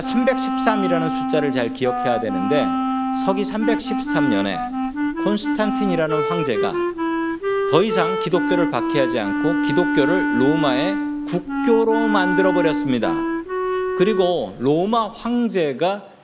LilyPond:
\new Staff \with { instrumentName = "clarinet" } { \time 4/4 \tempo 4 = 134 c'1 | b4 c'2. | d'8 c'8 d'4 b8 c'8 d'8 e'8 | d'8 c'4 a'4 g'8 f'8 e'8~ |
e'8 g'4 a'4 d'4 e'8~ | e'8 d'2.~ d'8~ | d'4. cis'4 d'4.~ | d'4 e'4 fis'2 | }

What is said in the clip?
313이라는 숫자를 잘 기억해야 되는데 서기 313년에 콘스탄틴이라는 황제가 더 이상 기독교를 박해하지 않고 기독교를 로마의 국교로 만들어 버렸습니다. 그리고 로마 황제가